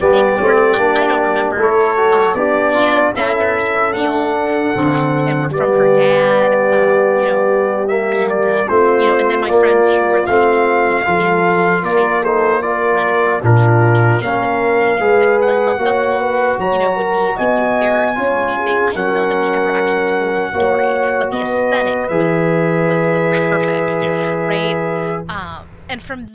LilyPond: <<
  \new Staff \with { instrumentName = "trumpet" } { \time 4/4 \tempo 4 = 76 d''2 cis''4 d''4 | e''4 fis''2 d''4~ | d''2 e''8 d''8 c''4 | d''4 f''2 d''8 c''8 |
d''4 ais'4 f''4. fis''8~ | fis''4 ais''4 gis''2 | fis''2. dis''4 | e''1 | }
  \new Staff \with { instrumentName = "horn" } { \time 4/4 g'2 a'4 d'4 | a'2. g'4~ | g'2. f'4~ | f'2 a'4 ais'8 a'8 |
ais'4 f'4 ais'4 b'4 | cis''8 b'8 cis''8 ais'8 dis''4 cis''8 gis'8 | ais'2 cis''4 b'4~ | b'1 | }
  \new Staff \with { instrumentName = "trombone" } { \time 4/4 b8 c'8 d'4 e'8 fis'8 g'8 f'8 | e'4 d'4 c'4 b4~ | b2 ais4 c'4 | ais4 c'4 f'4. dis'8 |
f'4 d'4 cis'4 gis'4 | fis'2. f'4 | cis'2 fis'2 | gis'1 | }
  \new Staff \with { instrumentName = "tuba" } { \time 4/4 g8 a8 ais4 a4 b4 | cis'4 d'4 d4 g4~ | g2. a4 | ais4 a4 f4 ais4~ |
ais4 ais,4 ais4 gis4 | ais4 fis4 b4 cis'4 | fis2 ais4 b4 | e1 | }
>>